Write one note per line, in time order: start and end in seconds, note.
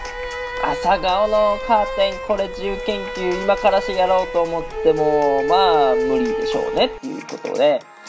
0.00 0.91 B4
0.91 2.29 C5
2.29 4.70 B4
4.71 6.98 A4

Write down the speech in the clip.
朝顔のカーテン、これ自由研究今からしやろうと思っても、まあ無理でしょうねっていうことで、